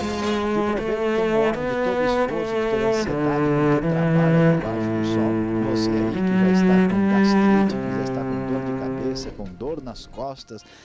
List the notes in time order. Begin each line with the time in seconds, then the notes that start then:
0.00 G#3
0.78 A3
1.54 B3
2.29 A3
3.08 D3
3.82 E3
4.64 A2
6.13 F#3
6.91 G3
7.69 C3